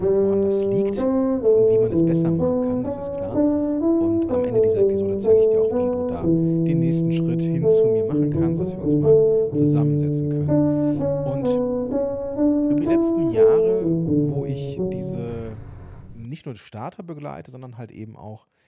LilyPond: \new Staff \with { instrumentName = "tuba" } { \time 4/4 \tempo 4 = 126 g2 c'4 a4 | e4 b4 cis'4 d'4 | e'4 b8 a8 g4 a4 | b4 e2. |
a4 d8 e8 fis8 d8 a4 | d2 d'4 cis'4 | b4 cis'4 d'4 e'4 | a4 e8 d8 cis4 fis4 | }